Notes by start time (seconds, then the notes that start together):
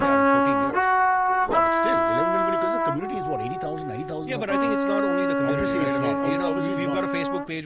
0.00 C#4
0.73 F#4
1.51 E4
2.98 F#4
4.48 C#4